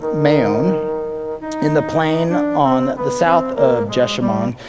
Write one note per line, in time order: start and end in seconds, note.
0.00 1.39 D#3
1.40 2.29 D#4
2.29 2.60 D4
2.63 2.94 C4
2.95 3.24 B3
3.24 3.55 C4
3.55 3.86 A#3
3.88 4.19 G#3
4.20 4.50 G3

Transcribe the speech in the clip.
Maon in the plain on the south of Jeshimon.